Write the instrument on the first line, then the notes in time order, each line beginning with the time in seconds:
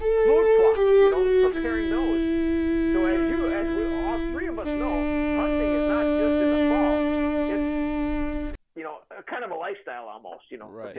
viola
0.00 A4
0.75 G4
1.13 F#4
1.52 E4
4.63 D4